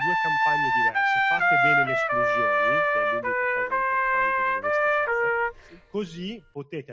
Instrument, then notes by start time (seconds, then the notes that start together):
trumpet
0.00 A5
0.93 G5
1.40 F5
1.86 E5
2.08 D5
3.23 B4
3.70 C5
4.62 D5
5.07 A#4